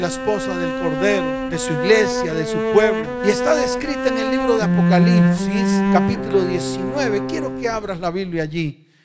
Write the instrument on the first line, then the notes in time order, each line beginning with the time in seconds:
cello
0.00 C4
1.51 B3
2.29 A3
3.04 B3
3.84 C4
4.60 F3
5.36 G3
6.16 C3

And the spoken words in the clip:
la esposa del Cordero, de su iglesia, de su pueblo. Y está descrita en el libro de Apocalipsis, capítulo 19. Quiero que abras la Biblia allí